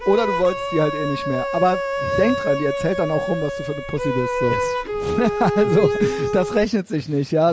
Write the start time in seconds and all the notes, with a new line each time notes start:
0.00 B4
0.45 C#5
3.97 B4
4.86 G#4